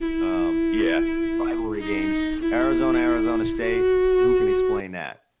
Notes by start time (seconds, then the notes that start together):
0.00 E4
1.79 D#4
2.42 E4
3.60 F#4